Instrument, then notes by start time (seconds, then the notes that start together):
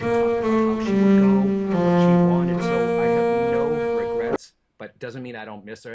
double bass
0.00 A#3
0.42 A3
0.85 G3
1.72 F3
2.60 A#3